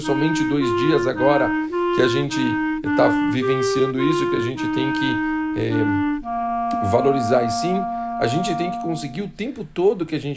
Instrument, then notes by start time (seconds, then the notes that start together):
clarinet
0.00 D#4
0.57 F4
1.12 D#4
1.69 F4
2.26 D#4
2.81 D4
3.38 G4
3.95 F4
4.53 D#4
5.66 D4
6.21 A#3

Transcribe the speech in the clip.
somente dois dias agora que a gente está vivenciando isso, que a gente tem que é, valorizar, e sim a gente tem que conseguir o tempo todo que a gente